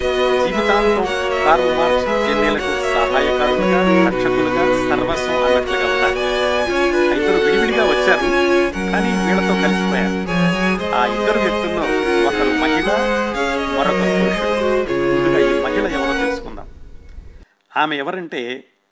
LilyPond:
<<
  \new Staff \with { instrumentName = "violin" } { \time 4/4 \tempo 4 = 117 dis''4 e''4 fis''8 e''8 dis''4 | e''4 fis''8 e''8 dis''4 cis''4 | b'2 dis''4 fis''4 | gis''2 fis''4 gis''4~ |
gis''4 fis''2. | gis''4 dis''2 fis''4~ | fis''2 f''8 dis''4.~ | dis''4 cis''2 fis''4 | }
  \new Staff \with { instrumentName = "violin" } { \time 4/4 b'2 cis''4 b'4~ | b'4 cis''4. b'4 ais'8 | fis'2 b'4 cis''4 | d''4 cis''8 b'8 a'4 d''4 |
cis''4 ais'2. | cis''4 c''2 ais'4 | gis'8 ais'8 c''4 cis''2 | c''4 gis'2 cis''8 b'8 | }
  \new Staff \with { instrumentName = "viola" } { \time 4/4 fis'4 gis'4 fis'2 | gis'4 fis'2~ fis'8 e'8 | dis'2 fis'2~ | fis'4 f'4 fis'2 |
f'4 cis'2. | gis'2. fis'8 f'8 | dis'4 gis'2 ais'4 | gis'8 fis'8 f'4. dis'8 cis'4 | }
  \new Staff \with { instrumentName = "cello" } { \time 4/4 b4 gis4 ais4 b4 | gis4 ais4 b4 fis4 | b,2 b4 ais4 | b4 cis'8 d'4 cis'8 b4 |
cis'4 fis2. | f8 fis8 gis2 dis'8 cis'8 | c'8 ais8 gis4 cis'4 fis4 | gis4 cis4 cis'8 b8 ais4 | }
>>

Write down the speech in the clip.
జీవితాంతం కార్ల్ మార్క్స్ జెన్నీలకు సహాయకారులుగా రక్షకులుగా సర్వస్వం అన్నట్లుగా ఉన్నారు. ఆ ఇద్దరు విడివిడిగా వచ్చారు కానీ వీళ్ళతో కలిసిపోయారు. ఆ ఇద్దరు వ్యక్తుల్లో ఒకరు మహిళ మరొకరు పురుషుడు. ముందుగా ఈ మహిళ ఎవరో తెలుసుకుందాం. ఆమె ఎవరంటే